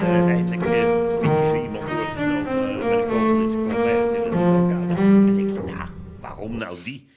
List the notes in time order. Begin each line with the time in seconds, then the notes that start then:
0.00 F3
0.65 A#3
1.24 D#3
1.87 D#4
2.16 D4
2.45 C4
2.81 A#3
3.09 A3
3.72 A#3
4.32 F3
4.95 G3